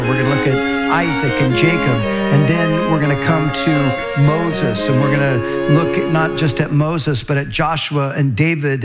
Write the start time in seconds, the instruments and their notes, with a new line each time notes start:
0.00 cello C4, viola D#4, violin G#4 G#5
0.24 violin F#5
0.48 cello C#4, viola C#4, violin F5
0.98 cello A#3, violin A#4 F#5
1.24 viola D#4, violin C5
1.48 cello G#3, viola F4, violin C#5 F5
1.74 viola C#4
2.00 cello G3, viola A#4, violin D#5
2.49 cello G#3, viola G#4, violin C5
2.99 cello C#3, violin C#5 F5
3.50 cello C#4
3.72 cello C4
4.00 cello A#3, viola A#4
4.26 cello G#3
4.50 cello F#3, violin D#5
4.75 cello G#3, viola D#4, violin C5
4.99 violin C#5
5.24 cello C#3, viola F4, violin G#4